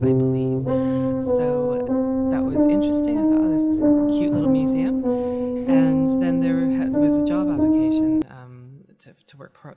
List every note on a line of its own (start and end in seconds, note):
0.00 0.63 C3
0.66 1.26 C4
1.26 1.88 B3
1.88 2.51 C4
2.54 3.14 D4
3.14 3.77 D#4
3.80 4.43 D4
4.43 5.03 C4
5.03 5.66 B3
5.66 6.92 C4
6.93 7.56 D4
7.58 8.21 D#4